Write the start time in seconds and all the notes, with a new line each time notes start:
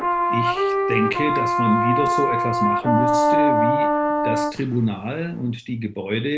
0.00 F4
0.56 G4
1.14 F4
2.83 D4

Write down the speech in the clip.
ich denke, dass man wieder so etwas machen müsste, wie das Tribunal und die Gebäude